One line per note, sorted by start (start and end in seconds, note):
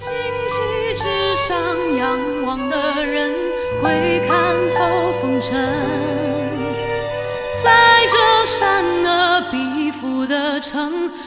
0.00 1.01 B4
1.02 1.50 C#5
1.50 2.51 B4
2.56 3.03 C#5
3.03 6.55 B4
6.55 7.05 A#4
7.09 9.07 B4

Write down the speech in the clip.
荆棘之上仰望的人会看透风尘，在这善恶彼附的城，